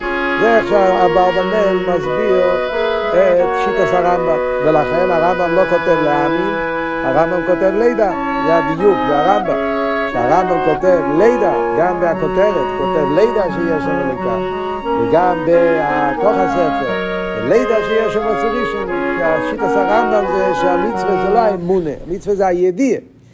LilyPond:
<<
  \new Staff \with { instrumentName = "flute" } { \time 4/4 \tempo 4 = 89 cis''2. dis''4 | e''4 fis''8 e''8 dis''2 | gis''1 | a''4 gis''8 fis''8 e''4 fis''4 |
gis''2 ais''2 | gis''4 ais''2 gis''4 | fis''8 f''8 dis''2 f''8 ais'8 | cis''4 fis''4 gis''4 fis''4 | }
  \new Staff \with { instrumentName = "oboe" } { \time 4/4 gis'4 ais'2 b'4~ | b'4 cis''4 b'2~ | b'1 | cis''4 dis''4 cis''4. c''8 |
cis''1~ | cis''2. gis'4 | cis''2 c''4 cis''4 | gis'4 ais'4 b'4 ais'4 | }
  \new Staff \with { instrumentName = "clarinet" } { \time 4/4 f'2 fis'2 | gis'4 fis'2. | e'1~ | e'4 dis'4 gis'4 fis'4 |
f'2 fis'2 | cis'4 fis'4 cis'8 dis'8 f'8 dis'8 | cis'4 ais'4 gis'2 | f'8 dis'8 cis'8 fis'4 f'8 fis'4 | }
  \new Staff \with { instrumentName = "bassoon" } { \time 4/4 cis'4 ais4 fis4 b4 | ais8 gis8 ais4 b4 b,4 | e2. e'4 | cis'4 c'4 cis'4 dis'4 |
cis'8 b8 ais8 gis8 fis8 gis8 fis8 gis8 | fis8 f8 fis8 gis8 ais8 b8 cis'8 c'8 | ais8 gis8 fis4 gis4 cis4 | cis'8 b8 ais8 dis'8 b8 cis'8 fis4 | }
>>